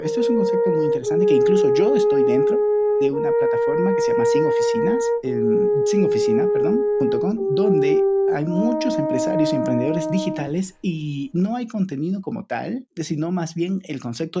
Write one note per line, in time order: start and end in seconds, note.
0.00 1.02 A#4
1.02 3.12 G#4
3.12 5.23 A#4
5.24 7.35 G#4
7.36 8.39 G4
8.39 10.49 D#4